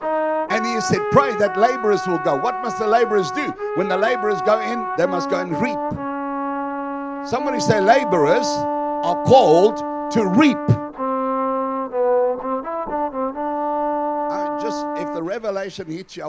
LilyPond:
\new Staff \with { instrumentName = "trombone" } { \time 4/4 \tempo 4 = 126 dis'4 fis'4 gis'4 fis'4~ | fis'2.~ fis'8 gis'8~ | gis'8 fis'2 cis'4 d'8~ | d'8 cis'2. d'8~ |
d'1~ | d'2. c'4~ | c'4 b4 c'8 e'8 d'8 c'8 | d'1 | }